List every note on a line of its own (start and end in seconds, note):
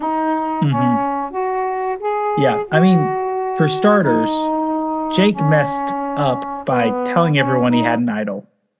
0.00 0.66 D#4
0.68 1.30 C#4
1.30 1.97 F#4
1.99 2.66 G#4
2.67 4.00 F#4
4.00 5.31 D#4
5.31 6.64 C#4
6.66 7.33 B3
7.33 7.67 C#4
7.67 7.99 D#4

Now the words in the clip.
Mm-hmm. Yeah. I mean, for starters, Jake messed up by telling everyone he had an idol.